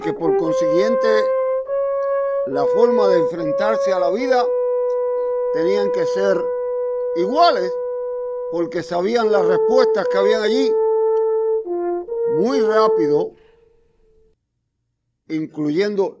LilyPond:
\new Staff \with { instrumentName = "horn" } { \time 4/4 \tempo 4 = 144 gis'8 g'8 c''2. | cis''2 b'2 | cis''2 b'2~ | b'1~ |
b'1~ | b'2 a'2 | b'4 a'2. | f'4 ais'4 a'2 | }